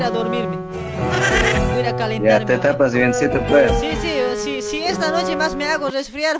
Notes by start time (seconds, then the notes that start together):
0.00 F#3
0.98 B2
2.98 B3
3.47 A#3
3.94 G#3
4.94 F#3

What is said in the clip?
ir a dormirme. Voy a ir a Ya calentarme. te tapas biencito, pues. Sí, sí, sí, sí, esta noche más me hago resfriar,